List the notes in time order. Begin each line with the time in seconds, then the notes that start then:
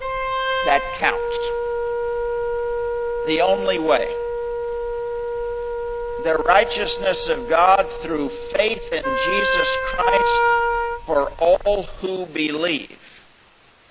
0.00 C5
1.00 A#4
9.03 C5
10.00 A#4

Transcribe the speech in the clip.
that counts. The only way. The righteousness of God through faith in Jesus Christ for all who believe